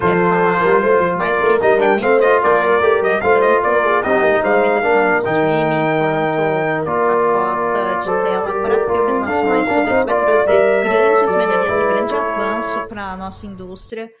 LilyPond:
<<
  \new Staff \with { instrumentName = "trumpet" } { \time 4/4 \tempo 4 = 149 c''2. d''4 | dis''8 g''8 f''8 dis''8 d''4. dis''8 | f''8 dis''8 d''4 dis''4 f''4~ | f''4 g''2.~ |
g''4 d''2.~ | d''2. f''4~ | f''4 d''4 e''2 | d''2 cis''2 | }
  \new Staff \with { instrumentName = "horn" } { \time 4/4 a'4. ais'8 c''4 ais'4~ | ais'4 c''4 ais'2 | c''4 ais'8 gis'8 g'4 c''4 | ais'1~ |
ais'1 | c''4 ais'2 a'4 | ais'8 c''8 d''2 cis''4 | d''8 c''8 b'4 a'2 | }
  \new Staff \with { instrumentName = "trombone" } { \time 4/4 f'1 | dis'8 d'8 c'8 f'4. g'4 | f'2 dis'2 | d'4 dis'2.~ |
dis'4 f'2. | a'4 g'4 f'4 d'8 c'8 | d'8 dis'8 f'4 ais'4 a'4~ | a'4 e'2. | }
  \new Staff \with { instrumentName = "tuba" } { \time 4/4 f4. g8 a8 f8 ais8 a8 | g4 a4 ais4 a8 g8 | a4 ais4 c'8 ais8 gis4 | ais4 dis2.~ |
dis4 ais2. | fis4 g8 a8 ais8 c'8 d'8 dis'8 | d'8 c'8 ais8 a8 g4 a4 | fis4 gis4 a2 | }
>>